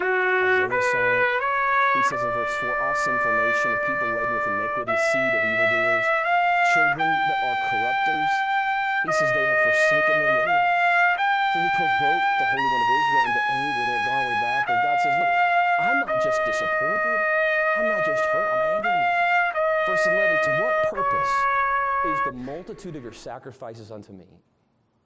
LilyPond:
\new Staff \with { instrumentName = "trumpet" } { \time 4/4 \tempo 4 = 86 fis'4 b'4 cis''4 d''4~ | d''2. e''4~ | e''4 f''4 g''2~ | g''4 dis''2 f''4 |
g''2 ais''4 gis''4~ | gis''4 f''2 dis''4~ | dis''2. f''4 | dis''2 cis''2 | }